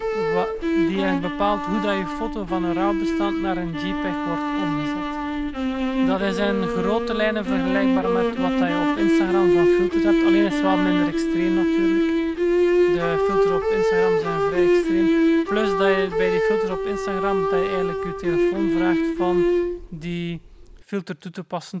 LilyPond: \new Staff \with { instrumentName = "viola" } { \time 4/4 \tempo 4 = 97 a'4 e'8 cis'8 d'2 | e'2 d'2~ | d'4 c'4 ais2 | c'4 ais8 c'8 d'8 e'8 f'4 |
e'4 d'4 e'2 | f'4 g'4 a'4 g'8 f'8 | e'4 g'4 a'4 g'4~ | g'4. f'8 e'4 f'4 | }